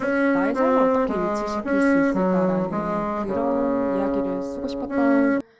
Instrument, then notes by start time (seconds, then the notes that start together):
bassoon
0.00 C#4
0.54 C4
1.08 G#3
1.64 C#4
2.14 F#3
2.71 G#3
3.27 C#3
4.88 C#4